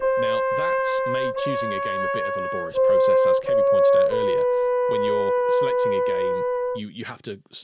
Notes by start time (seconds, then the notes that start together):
0.00 C5
1.35 C#5
2.73 C5
3.44 C#5
4.09 B4